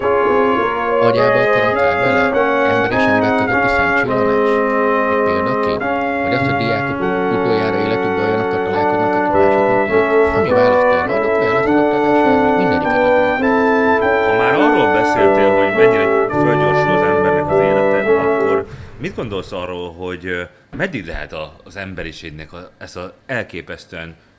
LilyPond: <<
  \new Staff \with { instrumentName = "trumpet" } { \time 4/4 \tempo 4 = 103 cis''2 dis''4 f''4 | fis''4 gis''8 fis''8 f''4 dis''4~ | dis''2 f''2 | fis''1 |
e''2 d''4 e''4 | fis''2 g''4 a''4 | g''4 fis''4 e''2 | d''2 e''2 | }
  \new Staff \with { instrumentName = "horn" } { \time 4/4 gis'4 ais'8 cis''4 c''8 cis''4~ | cis''4 gis'2.~ | gis'1 | a'1 |
b'4 a'4 b'4 a'4~ | a'2 b'4 a'4~ | a'2 b'4 a'8 g'8 | fis'4 a'4 b'4 a'8 g'8 | }
  \new Staff \with { instrumentName = "trombone" } { \time 4/4 f'2 gis'2 | cis'4 dis'4 cis'4 c'4~ | c'2 cis'2~ | cis'2. d'4~ |
d'4 cis'4 fis'4 e'4 | d'2. e'4~ | e'4 d'2 cis'4 | d'2. cis'4 | }
  \new Staff \with { instrumentName = "tuba" } { \time 4/4 cis'8 c'8 ais4 gis4 cis'8 c'8 | ais4 c'4 cis'4 gis4~ | gis2 cis'4 cis4 | fis1 |
g4 a4 b4 cis'4 | d'4 c'4 b4 c'4 | cis'4 d'4 g4 a4 | d4 fis4 g4 a4 | }
>>